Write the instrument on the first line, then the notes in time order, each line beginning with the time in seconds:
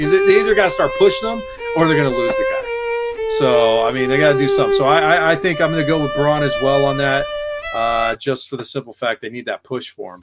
violin
0.03 G4
0.52 C5
1.58 A#4
2.09 C5
2.62 A#4
3.16 A4
3.94 G4
5.52 D5
7.62 E5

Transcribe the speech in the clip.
Either they either got to start pushing them, or they're going to lose the guy. So I mean, they got to do something. So I, I, I think I'm going to go with Braun as well on that, uh, just for the simple fact they need that push for him.